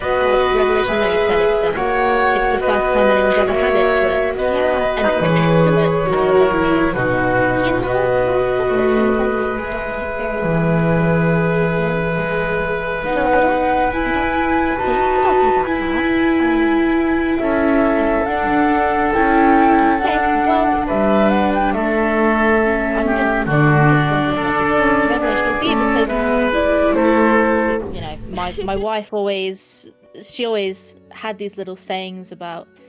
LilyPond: <<
  \new Staff \with { instrumentName = "flute" } { \time 4/4 \tempo 4 = 69 dis''4 e''4 fis''4 dis''4 | e''4 dis''4 cis''2 | b'4 dis''2 e''4~ | e''2. fis''4 |
gis''4 a''4 gis''2 | e''4 fis''4 g''4 fis''4 | e''8 fis''16 g''16 e''2 d''4~ | d''2 e''8 d''8 c''4 | }
  \new Staff \with { instrumentName = "oboe" } { \time 4/4 b'2 cis''4 b'4 | cis''4 b'2 ais'4 | fis'4 b'2.~ | b'1~ |
b'1 | a'1 | b'4 a'4. g'8 fis'4 | a'4 gis'8 a'8 b'4 a'4 | }
  \new Staff \with { instrumentName = "viola" } { \time 4/4 fis'4 gis'4 fis'2~ | fis'2 gis'4 fis'8 e'8 | dis'4 fis'2 gis'4~ | gis'2. dis'4 |
e'4 fis'4 e'2~ | e'4 d'4 e'4 d'4~ | d'2 cis'4 d'4~ | d'4. cis'8 b8 e'4. | }
  \new Staff \with { instrumentName = "double bass" } { \time 4/4 b4 gis4 ais4 b4 | ais4 b4 e4 fis4 | b,4 b4 a4 gis4 | e2 gis4 b4 |
e'4 dis'4 e'2 | cis'4 d'4 cis'4 d'4 | g4 a2 d4 | d'8 cis'8 b8 a8 gis4 a4 | }
>>